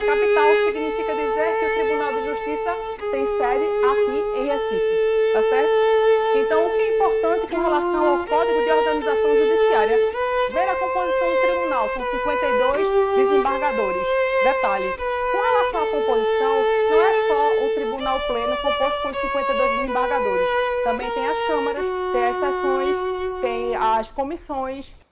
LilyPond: \new Staff \with { instrumentName = "violin" } { \time 4/4 \tempo 4 = 80 gis'4 a'2. | gis'2 a'2~ | a'2 f'4 ais'4 | a'4. b'8 c''2 |
b'4 g'4 c''2 | b'4 a'2. | d''4. cis''4 b'4. | ais'4 fis'2. | }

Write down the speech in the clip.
capital, significa dizer que o Tribunal de Justiça tem sede aqui em Recife. Tá certo? Então, o que é importante com relação ao Código de Organização Judiciária? Ver a composição do tribunal. São 52 desembargadores. Detalhe: com relação à composição, não é só o tribunal pleno composto com os 52 desembargadores. Também tem as câmaras, tem as sessões, tem as comissões,